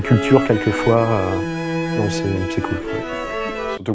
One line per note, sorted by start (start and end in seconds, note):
0.00 0.49 C#4
0.00 0.47 G#4
0.00 0.51 E5
0.47 0.98 B3
0.47 0.96 D#4
0.47 2.82 B4
0.47 0.96 F#5
0.96 3.30 E4
0.96 1.43 E4
0.96 2.84 G#5
1.43 2.36 E3
2.38 2.59 E4
2.59 2.82 D4
2.82 3.02 C#4
2.82 3.05 A4
2.82 3.78 E5
3.02 3.25 B3
3.02 3.54 C#5
3.30 3.78 A3
3.30 3.54 A4
3.55 3.78 G4
3.55 3.78 B4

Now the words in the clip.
cultures, quelquefois. euh, non, c'est c'est cool. quoi. Surtout